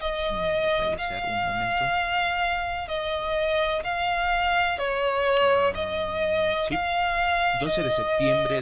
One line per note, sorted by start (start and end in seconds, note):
0.00 0.95 D#5
0.97 2.88 F5
2.88 3.83 D#5
3.84 4.78 F5
4.78 5.73 C#5
5.74 6.70 D#5
6.71 7.65 F5
7.65 8.60 D#5